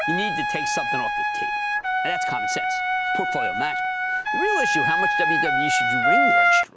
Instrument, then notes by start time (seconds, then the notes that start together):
trumpet
0.00 G#5
1.83 F#5
4.25 G#5
5.45 F#5
6.03 F5